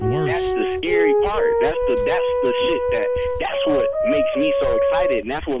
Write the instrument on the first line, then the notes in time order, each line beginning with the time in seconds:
horn
0.00 F#4
0.86 G#4
1.33 A#4
1.72 B4
3.49 C#5
3.92 D#5
4.33 C#5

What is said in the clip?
Worse. That's the scary part. That's the that's the shit that that's what makes me so excited, and that's what